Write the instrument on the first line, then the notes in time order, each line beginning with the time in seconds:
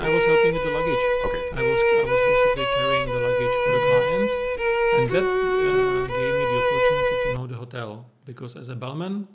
violin
0.03 A#4
0.52 B4
1.56 A#4
2.05 B4
2.56 C#5
3.06 B4
4.57 A#4
5.09 F#4
6.08 B4